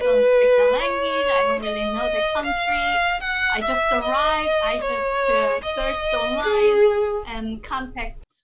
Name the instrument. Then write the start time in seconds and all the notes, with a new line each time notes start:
violin
0.00 B4
0.79 C#5
1.62 D#5
2.43 F5
3.20 F#5
3.61 E5
4.01 D#5
4.81 C#5
5.62 D#5
6.44 G#4